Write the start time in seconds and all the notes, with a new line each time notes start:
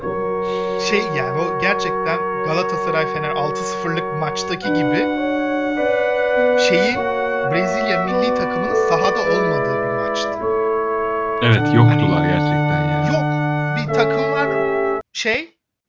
0.00 F#3 F#4 A#4 C#5
4.61 D4 B4 F#5
5.17 C#5
5.76 C#4 B4 D5
6.36 B3
6.92 A#3 F#4 C#5
7.51 E5
8.07 B3 B4 D5
8.69 A3
9.22 G#3 E4
10.39 A3 A4 C#5
11.53 D3 D4 F#5
13.86 A3 C#4 E5
14.43 G4